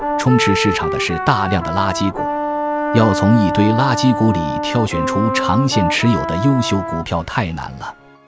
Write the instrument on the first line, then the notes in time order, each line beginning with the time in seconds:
trombone
0.00 D4
0.26 A4
0.80 G4
1.08 F#4
1.60 E4
2.16 D4
4.90 C4
5.70 D4
5.98 E4